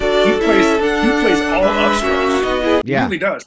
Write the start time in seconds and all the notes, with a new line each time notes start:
0.00 D4 F#4 A4 D5
0.39 C#4 E4 E5
0.79 D4 F#5
1.61 G#3 B4 E5
2.00 A#3 C#4 F#4
2.41 B3 D#4 D#5
2.62 E4 G#4